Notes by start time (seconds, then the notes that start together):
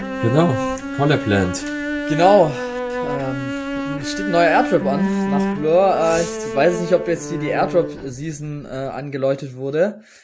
0.00 C4
0.79 C#4
1.60 D4
2.40 B3
3.20 C#4
4.01 D4
4.80 G3
5.56 A3
7.17 D3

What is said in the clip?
Genau. Collabland. Genau. Ähm, steht ein neuer Airdrop an nach Blur. Äh, ich weiß nicht, ob jetzt hier die Airdrop-Season äh, angeläutet wurde.